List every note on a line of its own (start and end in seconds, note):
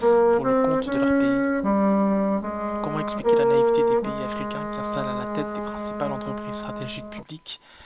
0.00 0.40 A#3
0.43 0.83 C4
0.85 1.63 C#4
1.63 2.41 G3
2.41 3.21 G#3
3.23 4.01 A#3
4.01 7.21 G#3